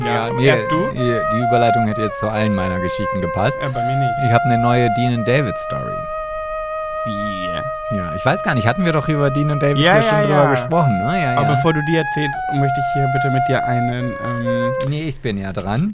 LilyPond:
\new Staff \with { instrumentName = "flute" } { \time 4/4 \tempo 4 = 129 gis'8 ais'8 c''4 dis''4 f''4 | dis''8 cis''8 c''2. | f''2. dis''4~ | dis''1~ |
dis''1~ | dis''2. f''4~ | f''4 gis''4. fis''8 f''4~ | f''2 cis''4 c''4 | }